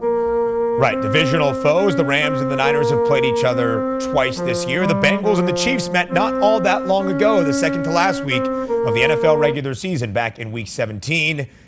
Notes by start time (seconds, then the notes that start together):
0.00 A#3
0.87 C4
1.74 C#4
2.20 C4
2.62 A#3
3.48 C4
4.35 F3
4.79 G3
5.21 F3
6.08 C4
6.98 C#4
8.29 C4
8.67 A#3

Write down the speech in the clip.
Right. Divisional foes. The Rams and the Niners have played each other twice this year. The Bengals and the Chiefs met not all that long ago, the second to last week of the NFL regular season back in week 17